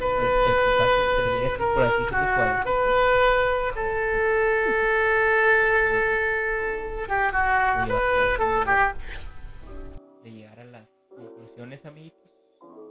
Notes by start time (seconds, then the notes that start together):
0.00 B4
1.59 A#4
2.11 F#4
2.65 B4
3.75 A4
7.08 G4
7.32 F#4
7.88 B4
8.38 A4
8.66 G4